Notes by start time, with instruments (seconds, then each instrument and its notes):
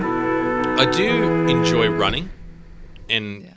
0.00 cello B2 B3, clarinet E4, trumpet A4
0.53 clarinet D#4
1.07 cello E3, clarinet E4, trumpet G#4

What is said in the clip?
I do enjoy running, and Yeah.